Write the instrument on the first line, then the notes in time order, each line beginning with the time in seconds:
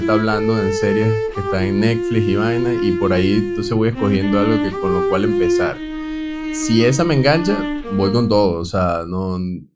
viola
0.00 E4
0.28 A4
1.34 G4
1.57 F4
3.93 C4
4.20 D4
4.71 G4
5.18 F4
5.73 D#4
7.29 D4
7.83 A#3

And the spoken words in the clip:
está hablando en series que están en Netflix y vaina, y por ahí entonces voy escogiendo algo que, con lo cual empezar. Si esa me engancha, voy con todo, o sea, no